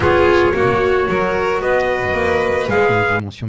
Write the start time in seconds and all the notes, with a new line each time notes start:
0.00 B3 F4 G#4 C#5
0.54 A#3 F#4
1.08 F#3 A#4
1.61 B3 B4 D#5
2.13 A#3
2.67 G#3 G#4 F5